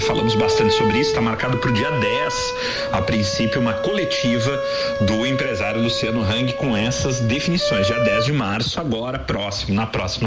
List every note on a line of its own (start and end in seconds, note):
0.00 1.36 A4
1.39 2.76 B4
2.76 7.58 C#5
7.59 8.28 D5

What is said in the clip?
Falamos bastante sobre isso, está marcado para o dia 10, a princípio, uma coletiva do empresário Luciano Hang com essas definições, dia 10 de março, agora próximo, na próxima